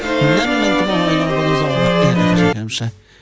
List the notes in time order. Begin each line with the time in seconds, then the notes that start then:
0.00 A3 D#4 C5 F5
0.43 B3 D4 D5
0.87 C4 D#4 D#5
1.27 G4 C5
1.69 F3 G#4 D5
2.14 D4 B4 D#5
2.35 A4 F5